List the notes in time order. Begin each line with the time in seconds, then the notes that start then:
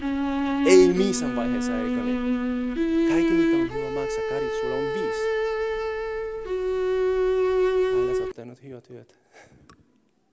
0.00 C#4
0.95 B3
2.76 E4
3.70 A4
6.45 F#4